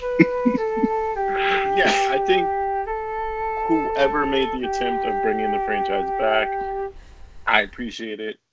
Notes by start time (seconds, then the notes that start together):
0.00 B4
0.57 A4
1.15 G4
2.85 A4
4.62 G4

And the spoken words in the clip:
Yeah, I think whoever made the attempt of bringing the franchise back, I appreciate it.